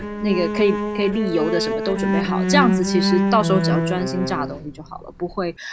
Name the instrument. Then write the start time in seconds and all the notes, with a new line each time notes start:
cello
0.00 G#3
1.13 A3
1.95 G3
2.27 F#3
2.82 G3
3.38 E3
3.95 C3